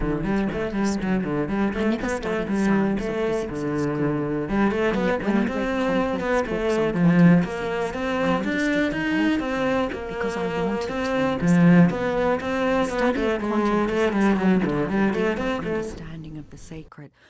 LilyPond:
\new Staff \with { instrumentName = "cello" } { \time 4/4 \tempo 4 = 121 d8 g8 a8 g8 fis8 d8 g8 a8 | b8 a8 g4 a4 d4~ | d4 g8 a8 b8 g8 c'4~ | c'8 b8 a4 f4 ais4 |
c'4 d'4 dis'4 c'4 | ais2 c'4 f4 | b4 c'4 b8 a8 gis4 | a8 g8 fis8 d8 g8 a8 c'8 a8 | }